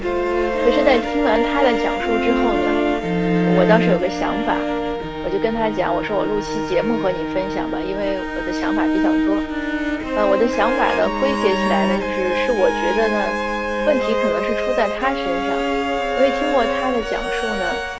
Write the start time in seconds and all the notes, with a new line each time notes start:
0.00 A3 F4 C5 F5
0.54 D#4
1.01 A#3 D4 A#4
1.99 A3 C4 F4
2.52 D4
3.01 F3 D#4 A4
3.99 A#3 D4 A#4
5.00 D#3 D#4 G5
8.02 D#4
9.50 D4
10.03 C4 C5
10.51 A#3 G#5
11.01 G#3 C#5 A#5
11.52 G3
11.99 G#3 C5 G#5
12.55 A#4
13.01 C5
14.00 G#4 D#5
14.99 C#4 C#5 F5
15.98 C4
17.00 A#3 A#4 F#5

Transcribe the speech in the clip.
可是，在听完他的讲述之后呢，我倒是有个想法，我就跟他讲，我说我录期节目和你分享吧，因为我的想法比较多。呃，我的想法呢，归结起来呢，就是是我觉得呢，问题可能是出在他身上，因为听过他的讲述呢，